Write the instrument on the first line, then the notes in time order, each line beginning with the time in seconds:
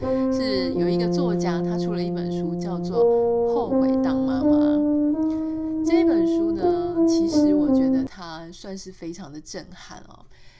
tuba
0.02 C4
0.74 F3
2.92 A#3
3.69 C4
4.40 D4
5.12 D#4
5.85 E4
6.62 F4
6.94 E4
7.32 D4
7.66 C4